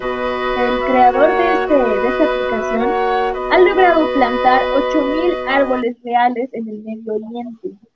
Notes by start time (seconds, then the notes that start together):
0.00 B2 F#4 B4 D#5
0.57 B3
0.80 E5
1.11 A#3 C#5 F#5
1.66 B3 B4 D#5
2.51 E5
2.78 A#3 C#5 F#5
3.33 B3 B4 D#5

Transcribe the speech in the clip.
el creador de, este, de esta aplicación ha logrado plantar 8.000 árboles reales en el Medio Oriente.